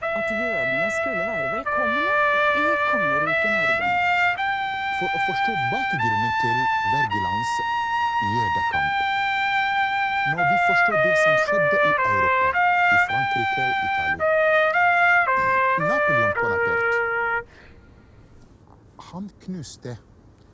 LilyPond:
\new Staff \with { instrumentName = "trumpet" } { \time 4/4 \tempo 4 = 110 e''2. d''4~ | d''2 e''4 f''4 | g''2. a''4~ | a''4 ais''2. |
g''2. f''4 | dis''4 d''4 c''4 f''4 | g''2 dis''4 f''4 | c''4 d''4 ais'2 | }